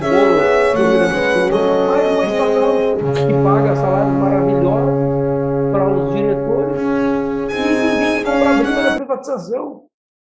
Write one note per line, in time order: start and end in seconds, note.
0.00 0.37 C#4
0.00 0.76 G#4
0.00 1.14 C#5
0.00 0.75 E5
0.37 0.72 B3
0.72 1.10 A3
0.72 2.26 C#4
0.72 1.50 F#5
1.11 1.49 G#3
1.11 1.51 B4
1.51 2.26 F#3
1.51 2.26 A4
1.51 3.00 D#5
2.26 3.01 G#3
2.26 2.99 C4
2.26 8.98 G#4
2.99 6.76 C#3
2.99 7.49 C#4
2.99 7.48 F5
6.76 7.51 C#4
7.48 8.25 C4
7.48 8.22 D#4
7.48 8.23 G#5
8.22 8.60 C#4
8.22 8.98 C#4
8.22 8.62 F5
8.64 8.98 D#4
8.64 8.98 F#5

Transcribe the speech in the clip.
bolo do Rio Grande do Sul. Hoje é mais uma estatal que paga salários maravilhosos para os diretores e ninguém quer comprar a briga da privatização.